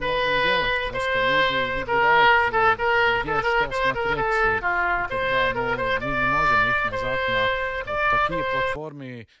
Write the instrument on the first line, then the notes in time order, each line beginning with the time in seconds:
oboe
0.00 B4
0.93 C5
1.87 A#4
2.52 A4
2.78 A#4
3.26 A4
3.42 A#4
3.70 C5
3.94 A#4
4.16 A4
4.61 F4
5.10 C5
5.54 A#4
5.77 C5
6.00 D5
6.91 C5
7.86 D5
8.30 C5